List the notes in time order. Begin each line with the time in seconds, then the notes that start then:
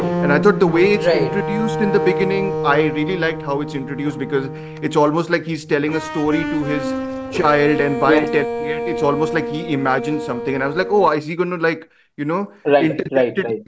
0.00 F3
0.69 D#3
5.91 D#4
6.28 D4
6.61 C4
7.37 A#3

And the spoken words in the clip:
And I thought the way it's right introduced in the beginning, I really liked how it's introduced because it's almost like he's telling a story to his child, and while Yeah. telling it, it's almost like he imagined something. And I was like, oh, is he going to like you know, Right, right, right.